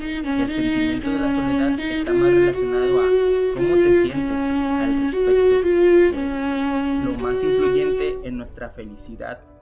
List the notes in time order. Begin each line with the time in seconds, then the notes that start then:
0.00 D#4
0.24 C#4
0.48 D#4
1.03 C#4
1.78 D#4
2.07 F4
2.53 F#4
3.57 F4
4.11 C#4
5.12 F#4
5.63 F4
6.13 C#4
7.19 F#4